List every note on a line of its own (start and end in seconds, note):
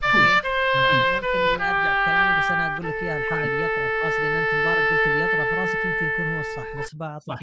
0.02 0.42 D5
0.43 1.21 C5
1.21 1.58 B4
1.58 2.80 G4
2.82 6.88 A4